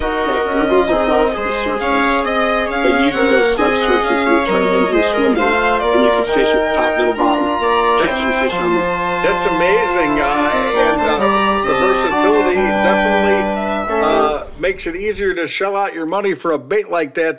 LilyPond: <<
  \new Staff \with { instrumentName = "violin" } { \time 4/4 \tempo 4 = 134 dis''1 | f''4 dis''4 f''4 fis''4 | gis''8 fis''8 f''4 dis''2 | f''4 d''4 g''2 |
ais''2 g''4 a''4~ | a''1 | g''8 a''8 ais''4 a''2 | g''2~ g''16 e''4.~ e''16 | }
  \new Staff \with { instrumentName = "viola" } { \time 4/4 ais'2 gis'8 ais'8 c''4 | cis''4 dis''4 cis''2 | dis''4. cis''4. c''8 ais'8 | c''4 ais'2.~ |
ais'4 d''4 c''2~ | c''2. d''4~ | d''8 c''8 d''4 dis''4 d''8 c''8 | b'2. a'8 g'8 | }
  \new Staff \with { instrumentName = "trombone" } { \time 4/4 fis'4. f'8 dis'4 gis'4~ | gis'2. ais'4 | gis'2 ais'4 gis'4 | f'2 dis'2 |
f'2 e'4 f'4~ | f'1 | d'4 g'2 fis'4 | d'2. cis'4 | }
  \new Staff \with { instrumentName = "bassoon" } { \time 4/4 dis'4 cis'4 c'4 gis4 | cis'4 c'4 cis'4 c'8 ais8 | c'4 cis'4 fis4 gis4 | a4 ais4 dis4 dis'4 |
d'4 ais4 c'4 f4~ | f2 f'8 e'8 d'8 c'8 | ais8 a8 g4 c'4 d'4 | g2. a4 | }
>>